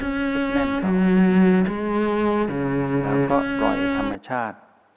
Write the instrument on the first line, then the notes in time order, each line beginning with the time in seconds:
cello
0.00 C#4
0.82 F#3
1.67 G#3
2.48 C#3
3.30 C#4